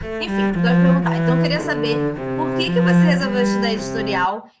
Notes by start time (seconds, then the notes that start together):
0.01 A3
0.27 G3
0.55 F3
1.03 E3
1.63 D3
2.17 C3
2.66 F3
3.21 G3
3.78 C3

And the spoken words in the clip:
Enfim, gosto de perguntar. Então, eu queria saber por que, que você resolveu estudar editorial?